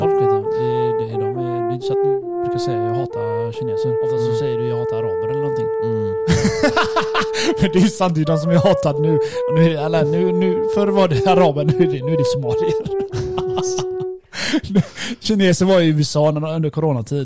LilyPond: \new Staff \with { instrumentName = "horn" } { \time 4/4 \tempo 4 = 135 g'4 a'4. g'8 f'4 | g'4 f'2 ais'4 | a'1~ | a'1~ |
a'2~ a'8 d''8 cis''4 | a'4 b'4 a'2~ | a'4 g'4 fis'4 b'4 | a'4 g'8 fis'2~ fis'8 | }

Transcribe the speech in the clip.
folk vet du. De är, det är så att du brukar säga jag hatar kineser. Oftast Mm. så säger du jag hatar araber eller någonting. Mm. Men det är ju är de som är hatade nu. Nu, är det, eller, nu, nu förr var det araber, nu är det, nu är det somalier. Kineser var i USA under coronatid.